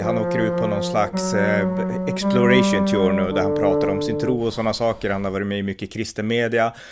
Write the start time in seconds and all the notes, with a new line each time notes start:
0.00 F3
1.12 F#3
2.20 G3
3.27 D3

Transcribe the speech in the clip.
Han åker ut på någon slags eh, exploration tour nu där han pratar om sin tro och sådana saker. Han har varit med i mycket kristen media